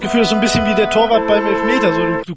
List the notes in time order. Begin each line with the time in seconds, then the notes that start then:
0.00 G#3 B3 B4 E5
1.11 A3 E4 A4 C5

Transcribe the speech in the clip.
Gefühl, das ist so ein bisschen wie der Torwart beim Elfmeter, so du, du